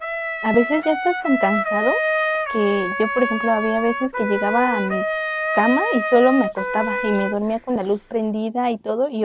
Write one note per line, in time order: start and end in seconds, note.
0.00 0.82 E5
0.82 1.23 F#5
1.24 1.64 E5
1.64 2.46 D#5
2.46 4.10 C#5
4.13 4.89 B4
4.89 6.53 D#5
6.56 7.38 B4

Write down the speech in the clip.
a veces ya estás tan cansado que yo, por ejemplo, había veces que llegaba a mi cama y solo me acostaba y me dormía con la luz prendida y todo y